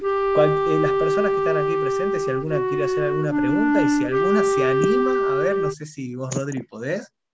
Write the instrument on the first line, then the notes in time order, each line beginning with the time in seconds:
clarinet
0.00 G4
2.46 F#4
3.28 D4
4.08 G4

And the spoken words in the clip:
eh, las personas que están aquí presentes, si alguna quiere hacer alguna pregunta y si alguna se anima, a ver, no sé si vos, Rodri, podés,